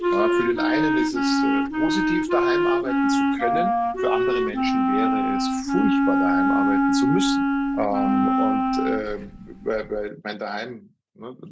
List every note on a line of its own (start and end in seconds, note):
0.00 0.54 F4
0.54 1.10 D#4
1.11 1.68 C#4
1.70 2.26 D#4
2.27 2.83 F4
2.83 3.38 C#4
3.38 3.94 A#3
3.94 4.51 F#4
4.52 5.64 C4
5.64 7.89 C#4
7.89 9.02 C4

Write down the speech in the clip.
Ja, für den einen ist es äh, positiv, daheim arbeiten zu können. Für andere Menschen wäre es furchtbar, daheim arbeiten zu müssen. Ähm, und äh, bei, bei, mein Daheim?